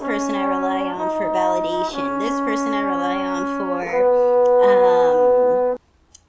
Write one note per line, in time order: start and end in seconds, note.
0.00 0.97 C#4
0.97 1.92 D#4
1.92 3.85 C#4
3.91 5.77 B3